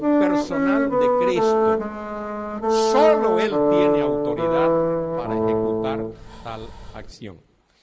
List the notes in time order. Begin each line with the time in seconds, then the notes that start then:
0.00 D4
0.49 C#4
0.89 B3
1.34 A3
1.78 G#3
2.60 A3
3.49 D3
4.35 E3
5.23 A2